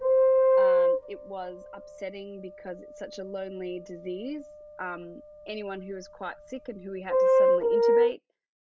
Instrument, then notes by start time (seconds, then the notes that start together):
horn
0.00 C5
1.02 D5
7.09 C5
7.61 A#4